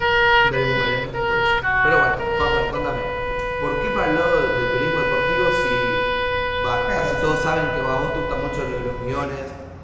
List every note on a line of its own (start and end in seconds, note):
0.00 0.52 A#4
0.52 1.06 B4
1.13 1.62 A#4
1.62 2.17 F#4
2.18 2.73 A#4
2.73 9.26 B4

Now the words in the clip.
Veremos, veremos después sale. Pero bueno, Juanfran, contame, ¿por qué para el lado del periodismo deportivo si va, Claro, casi sí. todos saben que a vos te gusta mucho lo de los guiones,